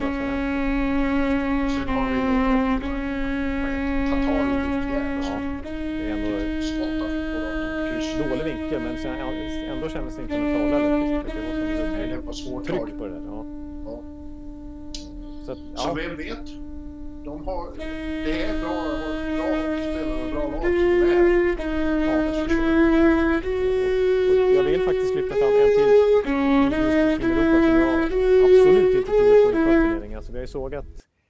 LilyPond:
\new Staff \with { instrumentName = "viola" } { \time 4/4 \tempo 4 = 64 cis'2 c'4 cis'4~ | cis'2 dis'2~ | dis'2. d'4 | dis'4 d'2.~ |
d'2. dis'4~ | dis'2 f'4 dis'4 | e'4 fis'2 gis'4 | cis'8 dis'8 e'4 fis'4 gis'8 e'8 | }